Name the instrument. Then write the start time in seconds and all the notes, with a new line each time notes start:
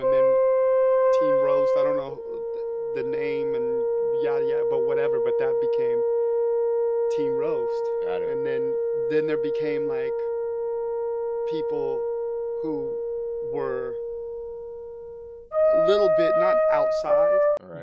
horn
0.00 C5
2.08 A#4
15.51 D#5
17.07 D5